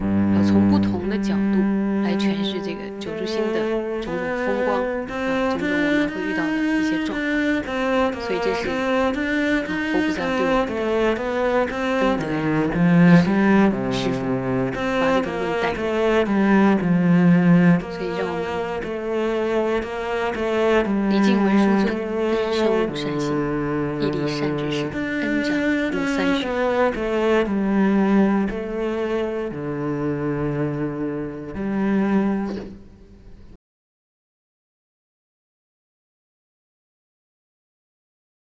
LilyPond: \new Staff \with { instrumentName = "cello" } { \time 4/4 \tempo 4 = 59 g,4 g2 a4 | b4 c'8 d'8 dis'4 d'8 c'8 | ais8 c'8 d'8 dis'8 c'8 a8 b8 c'8 | dis8 f8 g8 c4 c'8 ais8 a8 |
g8 f4 ais4 a4 ais8 | a8 g4 a4 d4.~ | d8 d'4 cis'8 b8 a8 g4 | a4 d2 g4 | }